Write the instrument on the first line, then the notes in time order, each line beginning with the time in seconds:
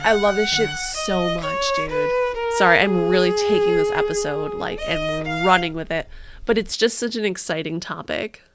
violin
0.00 F#5
0.94 D#5
1.41 C#5
1.89 B4
2.34 A#4
2.80 G#4
4.77 D#5
5.25 F5